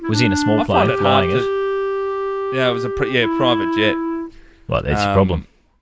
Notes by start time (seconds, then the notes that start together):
0.00 E4
0.11 D4
0.70 G4
3.18 E4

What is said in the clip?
Was he in a small I plane it flying it? to. Yeah, it was a pri- yeah private jet. Well, that's Um, problem.